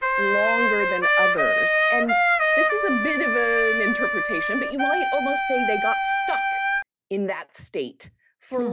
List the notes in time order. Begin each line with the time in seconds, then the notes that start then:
0.01 C5
1.01 D5
1.37 D#5
2.08 F5
2.39 D#5
2.69 D5
4.78 G5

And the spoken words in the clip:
longer than others. And this is a bit of an interpretation, but you might almost say they got stuck in that state for hmm.